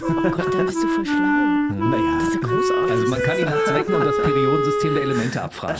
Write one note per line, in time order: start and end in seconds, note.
0.00 0.35 E4
0.37 0.71 F#4
0.71 1.03 E4
1.03 1.73 D4
1.77 2.43 E4
2.43 3.13 F#4
3.14 3.49 B4
3.49 3.84 A4
3.85 5.24 G#4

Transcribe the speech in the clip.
Oh Gott, dann bist du voll schlau. naja. Das ist ja großartig. Also man kann die nachts wecken und das Periodensystem der Elemente abfragen.